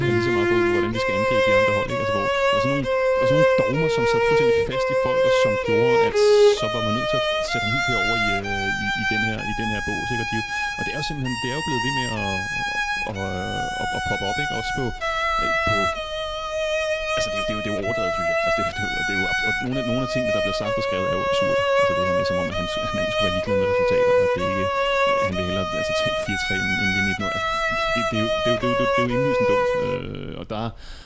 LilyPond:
\new Staff \with { instrumentName = "violin" } { \time 4/4 \tempo 4 = 64 f'4 c''4 cis''4 c''4 | ais'4 c''4 ais'8 gis'8 dis''4 | f''4 g''4 gis''2 | ais''4 gis''4 fis''2 |
e''4 dis''2 e''4 | fis''4 dis''4 cis''2 | dis''4 b'4 cis''4 dis''4 | fis''4 e''4 dis''8 cis''8 b'4 | }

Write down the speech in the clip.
have lige så meget for, hvordan vi skal angribe de andre hold, ikke? Altså, hvor det var, sådan nogle, det var sådan nogle dogmer, som sad fuldstændig fast i folk, og som gjorde, at så var man nødt til at sætte ham helt herover i, øh, i, i, den her, i den her bås, ikke? Og, de, og det er jo simpelthen, det er jo blevet ved med at, at, at, at, at poppe op, ikke? Også på, øh, på altså det er, jo, det, er jo, det er jo overdrevet, synes jeg. Altså det, er, det, er, det er jo, og nogle af, nogle af tingene, der bliver sagt og skrevet, er jo absurde. Altså det her med, som om, at han, at man skulle være ligeglad med resultater, og at det ikke, at han vil hellere altså, tage 4-3 end, end vinde 1 altså, det, det, er jo, det, er jo, det, er jo, det er jo indlysende dumt. Øh, og der,